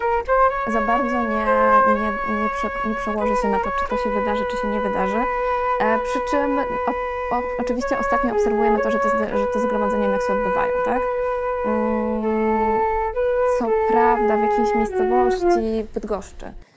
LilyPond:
\new Staff \with { instrumentName = "flute" } { \time 4/4 \tempo 4 = 123 ais'8 c''8 cis''2 c''4 | cis''2~ cis''8 b'8 ais'8 cis''8 | b'1~ | b'1 |
cis''4 gis'4 cis''4 b'4~ | b'1~ | b'4 a'2 b'4 | a'4 gis'4. fis'4 f'8 | }